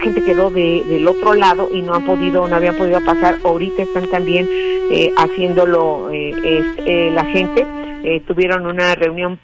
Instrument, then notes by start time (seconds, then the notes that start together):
viola
0.00 F4
0.47 F#4
1.92 C#4
2.43 D#4
2.92 E4
3.40 F#4
6.30 E4
6.77 D4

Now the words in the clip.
gente quedó de, del otro lado y no han podido, no habían podido pasar. Ahorita están también eh, haciéndolo eh, la gente. tuvieron una reunión